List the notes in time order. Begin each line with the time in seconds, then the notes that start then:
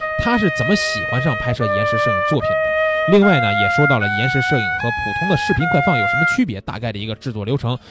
0.00 D#5
1.59 D5
2.39 D#5
3.21 F5
3.99 F#5
4.79 G#5
5.59 F5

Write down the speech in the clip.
他是怎么喜欢上拍摄延时摄影作品的。另外呢，也说到了延时摄影和普通的视频快放有什么区别，大概的一个制作流程。